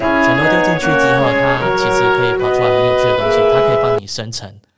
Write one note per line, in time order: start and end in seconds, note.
0.00 0.40 C#4
0.00 0.38 E4
0.00 0.81 G#4
0.00 2.40 C#5
0.38 0.80 B3
0.38 0.78 D#4
0.80 1.20 A#3
0.80 1.62 C#4
0.80 1.21 F#4
1.20 1.60 G#3
1.20 1.60 G#4
1.60 2.42 F#3
1.60 3.21 F#4
1.60 2.39 A#4
2.39 3.22 B3
2.39 3.99 B4
2.39 3.18 D#5
3.18 3.59 A#3
3.18 3.99 G#4
3.18 3.98 E5
3.59 3.99 G#3